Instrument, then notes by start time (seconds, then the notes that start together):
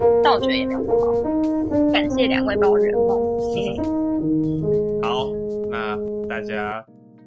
tuba
0.00 A#3
0.40 C4
0.87 A#3
1.24 D#4
1.70 D4
2.09 C4
2.53 G#3
2.92 A#3
3.77 D#4
4.19 D#3
4.61 G#3